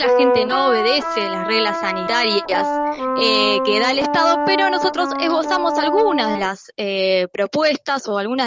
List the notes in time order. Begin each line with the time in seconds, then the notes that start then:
0.02 B3
0.49 F#4
1.00 E4
2.50 D4
2.96 C4
4.01 D4
4.94 C#4
5.43 D4